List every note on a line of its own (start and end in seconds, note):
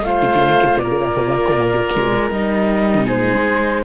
0.00 0.76 A3
0.00 2.32 F4
0.00 0.82 C5
0.00 0.77 F5
0.77 1.94 A#3
0.77 3.05 A#4
0.77 2.29 D5
1.94 2.30 G#3
2.30 3.06 G3
2.30 3.83 D#4
2.30 3.06 D#5
3.05 3.83 G#3
3.05 3.81 G#4
3.05 3.83 C5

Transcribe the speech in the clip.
y tienen que ser de la forma como yo quiero. Y